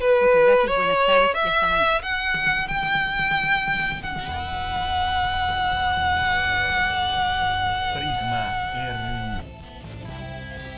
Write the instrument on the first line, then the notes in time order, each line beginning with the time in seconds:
violin
0.00 B4
0.67 C#5
1.34 E5
2.02 F#5
2.68 G5
4.02 F#5